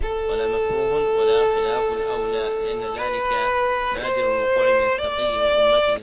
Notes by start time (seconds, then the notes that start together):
0.02 A4
2.97 B4
4.02 C5
4.98 D5